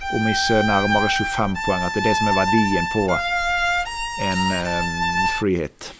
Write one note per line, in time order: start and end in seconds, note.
0.00 1.54 G5
1.54 3.08 A5
3.08 3.85 F5
3.85 4.63 A#5
4.64 5.42 A5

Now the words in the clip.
om ikke nærmere 25 poeng. At det er det som er verdien på en eh, free hit.